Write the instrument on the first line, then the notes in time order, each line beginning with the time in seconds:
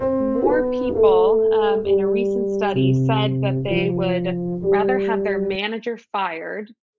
tuba
0.00 C4
0.48 B3
0.94 A3
1.84 G3
2.74 C3
3.69 F3
4.62 G3